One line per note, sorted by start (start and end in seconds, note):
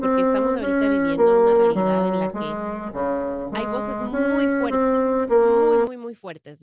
0.00 0.59 C4
0.60 1.17 C#4
1.17 1.74 A#3
1.74 2.33 F#3
2.33 2.91 G#3
2.93 3.51 C#3
3.51 4.09 G#3
4.11 4.69 C#4
4.69 5.28 C4
5.29 5.87 A#3